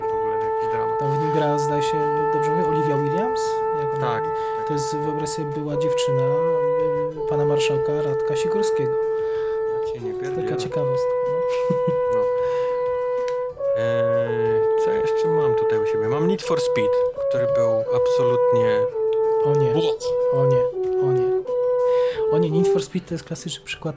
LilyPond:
\new Staff \with { instrumentName = "horn" } { \time 4/4 \tempo 4 = 84 a'1~ | a'1 | b'2 a'2~ | a'2 fis'4 b'4~ |
b'2. cis''4 | a'2. b'4 | cis''4 b'4. a'4. | b'4 fis'4 b'4 a'8 g'8 | }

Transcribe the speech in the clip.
już w ogóle jakiś dramat. Tam w nim gra, zdaje się, dobrze mówię, Olivia Williams? Jak ona, tak, tak. To jest, wyobraź sobie, była dziewczyna y, pana marszałka Radka Sikorskiego. Ja cię nie pierdzielę. Taka ciekawostka, no. no. Eee, co jeszcze mam tutaj u siebie? Mam Need for Speed, który był absolutnie... O nie, o nie, o nie. O nie, Need for Speed to jest klasyczny przykład